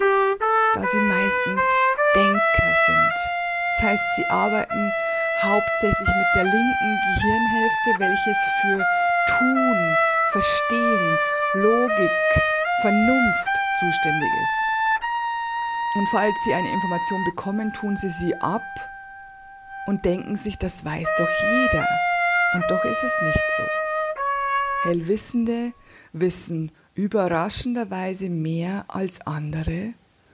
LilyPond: \new Staff \with { instrumentName = "trumpet" } { \time 4/4 \tempo 4 = 77 g'8 a'8 b'4 c''8 d''8 e''4 | f''2 e''4.~ e''16 f''16~ | f''16 g''4 a''4 g''4 f''8.~ | f''16 e''4 d''2 dis''8.~ |
dis''16 f''4 g''4 a''4 ais''8.~ | ais''2~ ais''16 g''4.~ g''16~ | g''2. dis''4 | f''4 dis''2 cis''4 | }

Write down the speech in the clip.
da sie meistens Denker sind. Das heißt, sie arbeiten hauptsächlich mit der linken Gehirnhälfte, welches für Tun, Verstehen, Logik, Vernunft zuständig ist. Und falls sie eine Information bekommen, tun sie sie ab und denken sich, das weiß doch jeder. Und doch ist es nicht so. Hellwissende wissen überraschenderweise mehr als andere